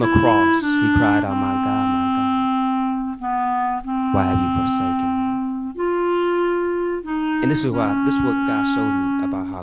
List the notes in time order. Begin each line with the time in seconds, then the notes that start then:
0.01 E4
0.61 D4
1.26 C4
3.18 B3
3.84 C4
5.75 F4
7.02 D#4
7.69 C#4